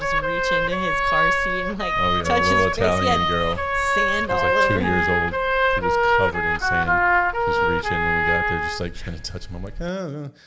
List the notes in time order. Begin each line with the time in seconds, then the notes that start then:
0.00 C#5
0.22 C5
0.70 C#5
1.79 D#5
2.24 C#5
2.80 D#5
3.56 C#5
4.28 C5
4.81 G#4
5.32 C5
5.81 A#4
6.33 G#4
6.60 F#4
6.85 F4
7.33 A#4
7.83 G#4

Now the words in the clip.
just reach into his car seat and like Oh yeah, touch a little his face. He Italian girl. sand all like over. two years old who was covered in sand. Just reach in when we got there, just like trying to touch him. I'm like, ah,